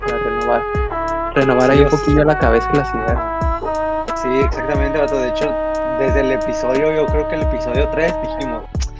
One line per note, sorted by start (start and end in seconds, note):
0.01 0.90 G#4
0.90 1.34 E4
1.34 2.25 G#4
2.27 3.16 F#4
3.16 3.62 E4
3.65 4.07 D#4
4.07 4.52 E4
4.53 8.62 D#4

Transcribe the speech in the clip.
Para renovar, renovar Sí, ahí un poquillo la cabeza y las ideas. Sí, exactamente, vato. De hecho, desde el episodio, yo creo que el episodio 3 dijimos,